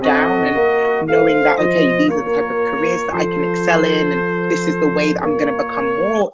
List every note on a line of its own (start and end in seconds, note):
0.00 0.52 C4
0.00 1.06 F#4
0.00 0.54 A4
0.00 1.05 D#5
0.54 1.06 A#3
0.54 1.06 A#4
1.06 1.58 A3
1.06 6.22 F4
1.06 2.11 C5
1.06 1.57 F5
1.57 2.07 F3
1.57 2.09 D#5
2.07 3.11 A#3
2.07 3.13 A#4
2.07 3.13 C#5
3.12 5.19 F3
3.12 5.20 A4
3.12 5.20 C5
5.21 6.22 A#3
5.21 6.22 A#4
5.21 6.22 C#5